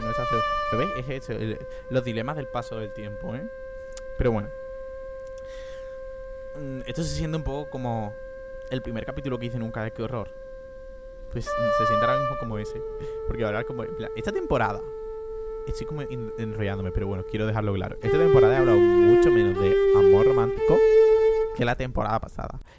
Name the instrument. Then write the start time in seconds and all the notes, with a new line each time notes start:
viola
0.00 D5
0.99 C5
11.45 D5
12.45 A4
18.04 G4
18.53 F4
19.54 G4
20.57 A4